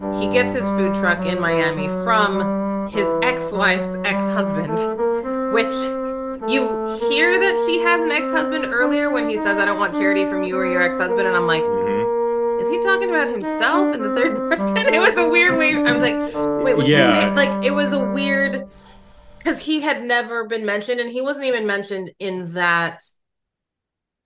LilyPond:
\new Staff \with { instrumentName = "bassoon" } { \time 4/4 \tempo 4 = 103 g,4 g4 fis8 e8 fis4 | g4 e4 fis4 g4 | a8 ais8 c'2 a4 | ais2 c'4 d'4 |
dis'4 d'4 c'4 ais4~ | ais2. dis'8 d'8 | c'4 g8 a8 ais8 c'8 d'4 | d4 g2. | }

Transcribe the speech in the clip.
He gets his food truck in miami from his ex-wife's ex-husband which you hear that she has an ex-husband earlier when he says i don't want charity from you or your ex-husband and i'm like Mhm. is he talking about himself in the third person it was a weird way i was like Wait, was yeah, like it was a weird because he had never been mentioned and he wasn't even mentioned in that